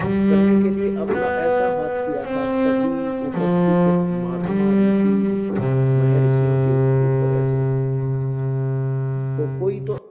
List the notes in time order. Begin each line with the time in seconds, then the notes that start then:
0.00 G3
1.13 B3
2.24 C4
3.34 F3
4.46 G3
5.58 C3